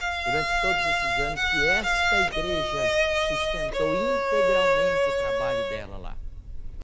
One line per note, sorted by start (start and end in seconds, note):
0.00 1.35 F5
1.35 1.82 F#5
1.83 2.29 F5
2.32 3.71 D#5
3.73 5.82 C#5